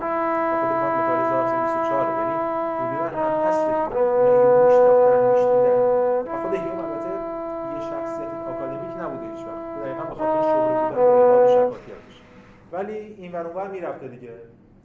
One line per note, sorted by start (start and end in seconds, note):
0.00 3.11 E4
3.12 3.90 D#4
3.91 6.25 B3
6.25 10.15 E4
10.18 10.93 D#4
10.93 11.71 B3